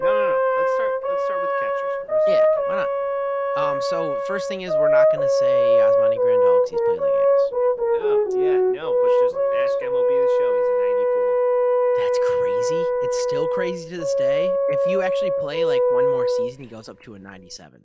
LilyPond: \new Staff \with { instrumentName = "horn" } { \time 4/4 \tempo 4 = 116 c''2 cis''2 | dis''4 cis''2.~ | cis''4 dis''4 cis''2 | b'4 ais'8 cis''4 b'8 ais'8 gis'8 |
fis'4 b'4 cis''4 b'4~ | b'1~ | b'2. cis''4~ | cis''2 b'2 | }